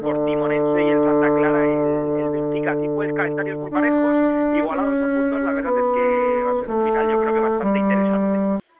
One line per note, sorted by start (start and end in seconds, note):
0.00 3.69 D3
3.70 4.68 D4
4.69 5.64 C#4
5.64 6.62 B3
6.67 7.61 A3
7.61 8.60 G3